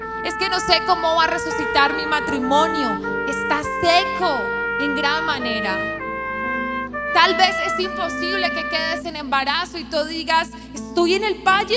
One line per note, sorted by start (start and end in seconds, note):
0.00 1.20 A4
1.20 2.40 A#4
2.41 3.01 A4
3.02 3.62 A#4
3.62 4.21 C5
4.21 5.39 A#4
5.39 5.99 D#5
5.99 6.89 C5
6.92 7.21 D5
7.21 7.81 E5
7.82 9.02 D5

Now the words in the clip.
es que no sé cómo va a resucitar mi matrimonio, está seco en gran manera. Tal vez es imposible que quedes en embarazo y tú digas, estoy en el valle